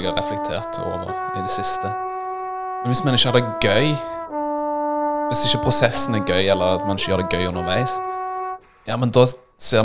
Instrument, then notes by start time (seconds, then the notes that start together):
trombone
0.00 D4
0.54 E4
1.07 F#4
3.23 E4
4.30 D4
5.90 C#4
6.44 D4
6.99 E4
7.53 F#4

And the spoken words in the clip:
jeg har reflektert over i det siste. Men hvis man ikke har det gøy Hvis ikke prosessen er gøy, eller at man ikke gjør det gøy underveis, ja, men da ser